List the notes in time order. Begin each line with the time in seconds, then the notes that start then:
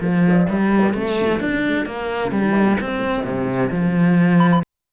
0.00 F3
0.49 G3
0.94 A3
1.40 D4
1.85 A#3
2.31 G3
2.80 C4
3.23 C3
3.70 F3